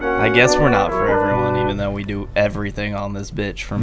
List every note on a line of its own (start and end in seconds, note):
0.00 0.44 A#3
0.00 0.44 C#4
0.00 0.67 F#4
0.00 0.43 F#5
0.43 0.90 B3
0.43 0.64 D4
0.43 0.87 D5
0.64 0.86 F#4
0.64 0.87 B4
0.86 1.30 F#3
0.86 1.08 E4
0.86 1.30 A#4
0.86 1.09 C#5
1.09 1.75 D4
1.09 1.74 B4
1.30 1.73 B2
1.30 1.77 F#4